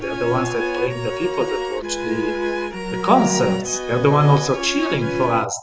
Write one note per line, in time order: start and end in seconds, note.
0.00 0.46 C#4
0.00 0.91 F4
0.00 1.82 C#5
0.00 0.89 G#5
0.46 0.91 B3
0.89 1.81 A#3
0.89 1.80 F#4
0.89 1.80 A#5
1.80 2.72 G#3
1.80 2.71 F4
1.80 2.69 B4
1.80 2.73 G#5
2.69 3.61 F#3
2.69 4.54 F#4
2.69 3.60 A#4
2.69 3.64 A#5
3.61 4.52 B3
3.61 4.53 D#5
3.61 5.45 G#5
4.53 5.44 C#4
4.53 5.45 F4
4.53 4.98 C#5
4.99 5.44 B4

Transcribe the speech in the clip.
They are the ones that bring the people that watch the the concerts. They're the one also cheering for us.